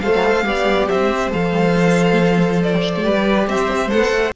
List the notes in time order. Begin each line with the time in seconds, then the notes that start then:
0.00 A3 A4 C5 F5
0.44 B3 G4 D5
0.88 C4 C5 E5
1.30 F3 A4 F5
2.62 D5
3.02 G3 G4 B4
3.47 C4 C5 E5
3.89 B3 A4 F#5
4.11 A3